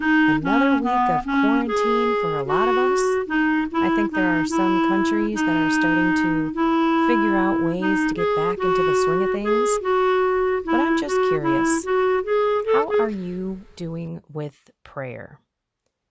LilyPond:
\new Staff \with { instrumentName = "clarinet" } { \time 4/4 \tempo 4 = 147 dis'4 cis'4 b4 cis'4 | gis'2 fis'2 | dis'4 e'4 dis'4 e'4~ | e'4 dis'2. |
e'2. dis'4 | gis'4 fis'2 gis'4 | fis'2 e'4 fis'4 | e'4 fis'4 gis'4 a'8 gis'8 | }